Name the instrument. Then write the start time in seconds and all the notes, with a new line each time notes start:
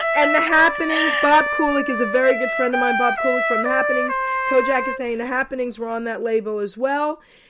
trumpet
0.00 E5
0.48 D5
2.22 E5
2.72 G5
3.17 E5
3.63 D5
4.08 C5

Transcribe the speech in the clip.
And the happenings. Bob Kulik is a very good friend of mine. Bob Kulik from the Happenings. Kojak is saying the Happenings were on that label as well.